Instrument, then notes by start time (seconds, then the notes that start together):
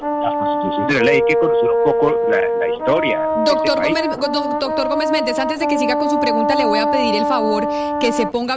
trombone
0.00 D4
0.95 A#3
2.79 D#4
4.17 D4
4.65 D#4
5.57 D4